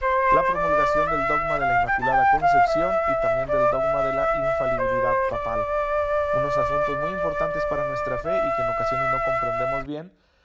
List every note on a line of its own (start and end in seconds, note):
0.01 0.54 C5
0.54 1.06 D5
1.06 1.59 E5
1.59 1.86 F5
1.86 2.00 G5
2.00 2.12 A5
2.12 2.38 G5
2.41 2.66 F5
2.66 3.46 E5
3.48 3.72 D5
3.72 4.78 E5
4.78 5.31 C5
5.31 8.23 D5
8.23 9.82 E5